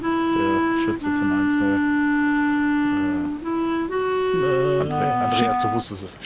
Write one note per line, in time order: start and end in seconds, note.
0.00 0.97 E4
1.00 3.42 D4
3.42 3.88 E4
3.88 4.85 F#4
4.87 5.83 B3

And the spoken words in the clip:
der Schütze zum 1-0? Äh, Andre, Andreas, schick. du wusstest es.